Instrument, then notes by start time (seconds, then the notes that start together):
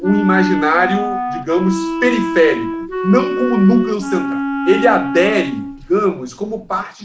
clarinet
0.00 D4
0.72 B3
1.46 E4
2.88 F#4
3.97 C#4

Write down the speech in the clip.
um imaginário, digamos, periférico, não como núcleo central. Ele adere, digamos, como parte